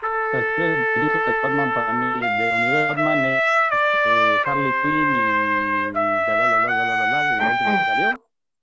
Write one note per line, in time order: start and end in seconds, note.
0.02 2.21 A4
2.21 2.95 F5
2.96 3.70 E5
3.70 4.44 D5
4.44 5.93 C5
5.94 6.67 E5
6.67 7.40 F#5
7.40 8.14 G5